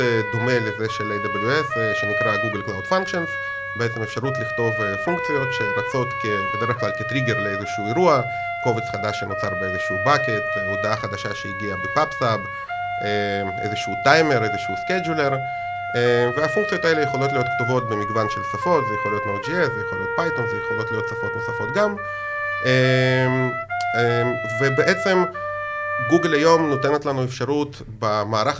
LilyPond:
\new Staff \with { instrumentName = "trumpet" } { \time 4/4 \tempo 4 = 71 b'4 cis''4 dis''4 cis''4~ | cis''4 dis''4 b'4 cis''4 | dis''4 f''2 dis''4~ | dis''4 cis''2 f''4~ |
f''2. dis''4 | f''4 cis''4 c''4 ais'4~ | ais'2 d''4 e''4 | f''8 e''4. d''2 | }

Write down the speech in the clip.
אה, דומה לזה של AWS שנקרא Google Cloud Functions, בעצם אפשרות לכתוב פונקציות שרצות בדרך כלל כטריגר לאיזשהו אירוע, קובץ חדש שנוצר באיזשהו bucket, הודעה חדשה שהגיעה ב Pub/Sub, איזשהו טיימר, איזשהו scheduler. אה, והפונקציות האלה יכולות להיות כתובות במגוון של שפות, זה יכול להיות Node.js, זה יכול להיות Python, זה יכולות להיות שפות נוספות גם. אה, אה, ובעצם גוגל היום נותנת לנו אפשרות במערך